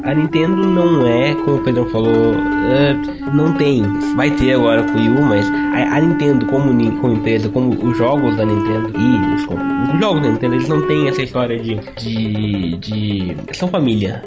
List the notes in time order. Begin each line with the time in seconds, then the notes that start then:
0.00 D4
0.28 E4
2.01 D4
3.16 C#4
3.74 D4
7.80 E4
8.10 D4
8.38 E4
8.90 D4
9.51 C#4
10.08 D4
10.39 E4
10.66 F#4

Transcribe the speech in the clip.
A Nintendo não é, como o Pedrão falou, eh, não tem. Vai ter agora com o Wii U, mas a, a Nintendo como, como empresa, como os jogos da Nintendo e os, os jogos da Nintendo, eles não têm essa história de de, de são família.